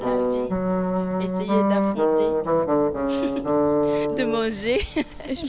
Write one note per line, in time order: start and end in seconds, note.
0.00 0.49 B2
0.49 1.46 F#3
1.46 1.95 G3
1.95 2.44 D#3
2.44 2.65 E3
2.65 2.90 D3
2.93 3.41 C#3
3.43 4.41 D3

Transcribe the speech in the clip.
la vie, essayer d'affronter, de manger. Je